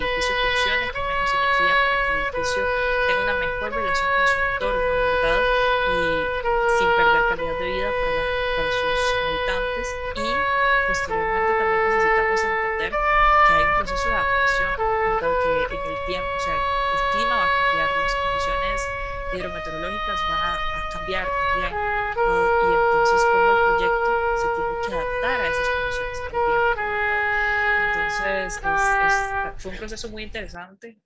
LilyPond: \new Staff \with { instrumentName = "oboe" } { \time 4/4 \tempo 4 = 65 b'4 cis''4. b'4. | cis''4 b'2 ais'4 | b'2. cis''4 | a'2 d''4 cis''4 |
a'8 b'8 cis''2.~ | cis''4 dis''2 cis''8 gis'8 | ais'2. b'4~ | b'8 ais'8 gis'2 g'4 | }